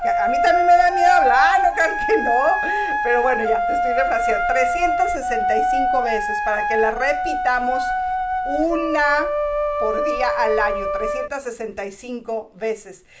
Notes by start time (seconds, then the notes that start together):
0.00 F5
0.87 G5
1.70 G#5
3.44 F5
5.19 F#5
6.05 G#5
6.92 F#5
8.69 D5